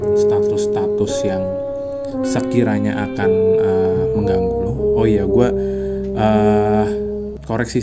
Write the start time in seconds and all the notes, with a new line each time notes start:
0.00 G#3
1.07 C#4
2.11 C4
3.19 A3
4.22 A#3
4.77 G#3
5.27 G3
6.31 G#3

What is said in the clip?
status-status yang sekiranya akan uh, mengganggu lo. Oh iya gue uh, koreksi